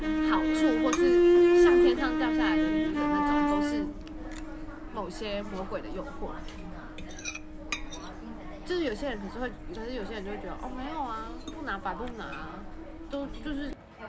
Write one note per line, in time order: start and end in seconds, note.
0.00 0.97 D#4
0.97 1.95 F4
1.97 2.94 D#4
2.94 3.91 D4
3.91 13.73 D#4